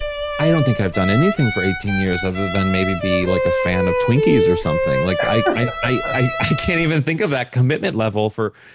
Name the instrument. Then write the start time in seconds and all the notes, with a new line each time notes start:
violin
0.00 D5
0.93 E5
1.36 F#5
1.87 G5
2.06 F#5
2.34 E5
3.00 D5
3.25 C5
3.71 B4
4.15 A4
4.63 C5
5.08 D5
5.54 E5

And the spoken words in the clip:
I don't think I've done anything for 18 years other than maybe be like a fan of Twinkies or something. Like I, I, I, I can't even think of that commitment level for